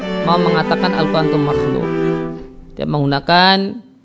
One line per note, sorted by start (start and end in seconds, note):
0.00 0.60 F#3
0.00 0.61 A3
0.00 0.89 A4
0.00 0.30 D5
0.30 0.60 C5
0.60 1.16 G3
0.60 0.75 B3
0.60 1.20 B4
0.75 0.89 C4
0.89 1.49 D4
0.89 1.50 G4
1.16 1.76 D3
1.16 1.79 A4
1.49 1.79 C4
1.49 1.80 F#4
1.77 2.37 E3
1.77 2.40 B3
1.77 2.39 E4
1.77 2.39 G4